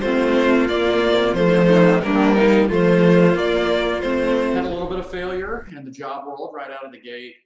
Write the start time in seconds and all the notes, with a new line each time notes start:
0.00 A3 C4 F4 C5
0.68 A#3 D5
1.34 F3 A3 C5
1.66 D#4
2.01 G3 A#3 D4 A#4
2.35 A#3 D#4
2.68 F3 A3 F4 C5
3.34 A#3 D5
4.01 A3 C4 C5